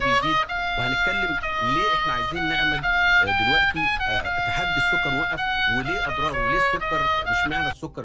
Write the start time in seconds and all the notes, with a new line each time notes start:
0.00 C#5
0.21 D#5
0.48 F5
1.42 D#5
2.34 F#5
2.82 F5
3.26 G5
3.75 G#5
3.99 F#5
4.24 F5
5.36 F#5
5.84 F5
6.07 D#5
6.33 C#5
6.79 D#5
7.25 F5
7.50 F#5